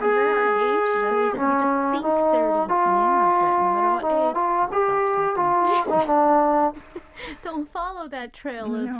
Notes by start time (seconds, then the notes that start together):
0.00 G#4
1.35 C#4
2.02 D#4
2.68 F4
4.01 D#4
4.34 F4
4.72 G4
5.36 F4
5.89 D#4
6.06 D4